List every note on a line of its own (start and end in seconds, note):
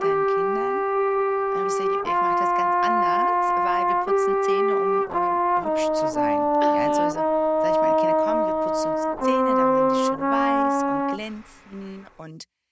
0.00 2.03 G4
2.05 4.06 F4
4.06 5.08 G4
5.13 5.63 F4
5.63 6.13 D#4
6.13 7.14 D4
7.14 9.17 D#4
9.20 10.17 C4
10.17 11.19 C#4